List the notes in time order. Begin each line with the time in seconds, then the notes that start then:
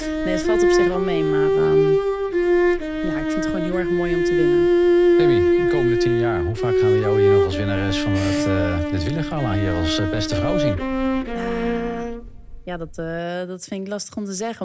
0.00 D#4
0.44 F4
0.92 G4
2.32 F4
2.79 D#4
3.72 F4
6.56 F#4
7.02 G4
7.51 D4
9.36 D#4
10.29 D4
10.78 C4
11.26 A#3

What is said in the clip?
nee, het valt op zich wel mee. Maar um, ja, ik vind het gewoon heel erg mooi om te winnen. Demi, de komende tien jaar, hoe vaak gaan we jou hier nog als winnares van het, uh, dit Willegala hier als beste vrouw zien? Uh, ja, dat, uh, dat vind ik lastig om te zeggen.